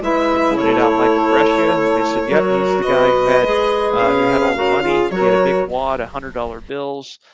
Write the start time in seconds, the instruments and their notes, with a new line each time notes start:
0.00 bassoon G#3, clarinet E4, saxophone B4, violin E5
0.57 bassoon A3, saxophone A4, violin C#5
2.26 bassoon F#3, clarinet F#4, saxophone A#4
2.81 bassoon B3, saxophone B4, violin D#5
3.42 bassoon G#3, clarinet G#4
3.98 bassoon C#4, violin F5
4.55 bassoon C#3, clarinet F#4, saxophone A#4
4.81 clarinet F4, saxophone G#4
5.10 bassoon F#3, clarinet F#4, saxophone A#4, violin C#5